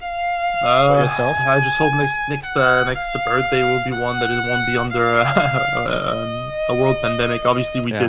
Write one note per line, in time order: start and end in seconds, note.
0.00 0.97 F5
0.97 2.42 G#5
2.42 2.92 F#5
2.94 3.90 F5
3.90 4.89 F#5
4.90 5.88 F5
5.89 7.86 D#5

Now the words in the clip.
uh, yourself? i just hope next next uh next birthday will be one that it won't be under uh, um, a world pandemic obviously we Yeah.